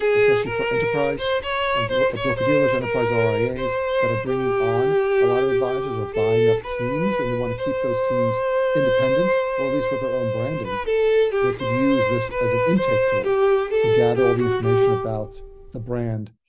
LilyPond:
\new Staff \with { instrumentName = "violin" } { \time 4/4 \tempo 4 = 127 gis'4 ais'4. c''8 cis''4 | c''8 cis''8 c''4 ais'4. c''8~ | c''4 g'2.~ | g'4 a'4 b'2 |
c''1~ | c''2~ c''8 b'8 a'4 | g'8 c''4. b'4 c''4 | g'4 a'4 g'8 fis'8 g'4 | }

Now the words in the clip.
especially for enterprise broker dealers, enterprise RIAs that are bringing on a lot of advisors or buying up teams, and they want to keep those teams independent or at least with their own branding. They could use this as an intake tool to gather all the information about the brand.